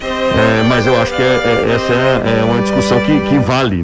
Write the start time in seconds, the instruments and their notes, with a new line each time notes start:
0.00 cello C4, viola G4, violin C5 D#5
0.53 cello B3, violin D5 G5
0.82 violin C5
1.10 violin D5 F5
1.63 cello C4, violin C5 D#5
2.22 cello G3, violin B4 D5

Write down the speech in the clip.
É, mas eu acho que é- é- essa é, é uma discussão que, que vale,